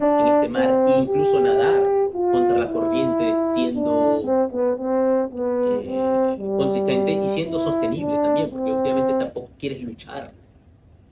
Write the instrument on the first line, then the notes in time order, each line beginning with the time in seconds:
horn
0.00 D4
0.53 C4
1.05 G4
2.13 F4
2.65 E4
3.74 D4
4.22 C4
4.52 B3
4.76 C4
5.30 B3
5.85 C4
6.37 G3
7.44 E4
7.96 D4
8.50 C4